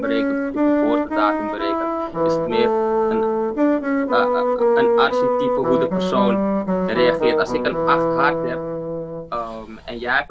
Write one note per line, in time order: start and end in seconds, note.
0.00 0.52 C#4
0.55 1.07 D4
1.10 1.57 D#4
1.57 2.09 E4
2.13 2.49 E3
2.49 3.53 A3
3.55 3.81 D4
3.81 4.06 C#4
4.06 4.57 B3
4.57 5.08 A#3
5.08 5.60 B3
5.62 5.88 E3
5.90 6.13 F#3
6.13 6.65 G3
6.66 6.92 F#3
6.93 7.18 E3
7.18 7.44 D#3
7.46 7.70 B2
7.70 9.27 E3